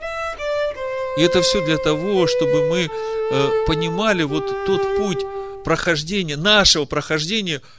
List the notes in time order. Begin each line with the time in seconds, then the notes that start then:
0.00 E5
0.38 D5
0.75 C5
2.15 B4
2.86 A4
4.26 G4